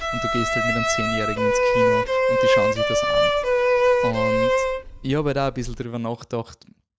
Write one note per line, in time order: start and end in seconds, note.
0.00 1.36 E5
1.36 2.05 B4
2.06 2.75 C5
2.75 3.43 D5
3.43 4.12 B4
4.13 4.82 C5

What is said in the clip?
und du gehst halt mit einem Zehnjährigen ins Kino und die schauen sich das an. Und ich habe da ein bisschen drüber nachgedacht,